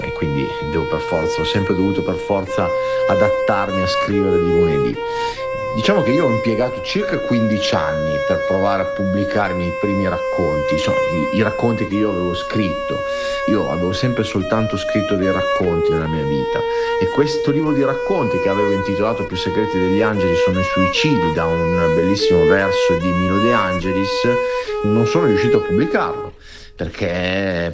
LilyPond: \new Staff \with { instrumentName = "violin" } { \time 4/4 \tempo 4 = 73 ais'2. c''4~ | c''8 cis''8 gis'4 ais'8 c''4.~ | c''8 cis''2. c''8~ | c''2~ c''8 cis''4.~ |
cis''4. dis''4 cis''8 gis'8 ais'8~ | ais'4. b'2 ais'8~ | ais'8 b'8 cis''8 ais'8 b'4 a'8 b'8 | cis''4 b'4 gis'2 | }